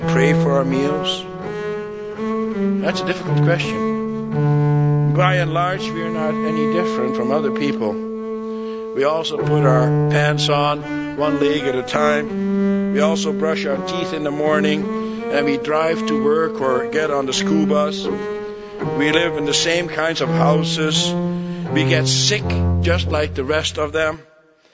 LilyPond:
\new Staff \with { instrumentName = "double bass" } { \time 4/4 \tempo 4 = 83 e4 fis4 gis4 a8 g8 | fis8 d8 a4 d2 | a1~ | a4 d2 d'8 cis'8 |
b8 a8 g2 fis4 | g8 a8 ais4 a4 ais8 gis8 | g4 gis4 dis2 | e4 f4 c4 f,4 | }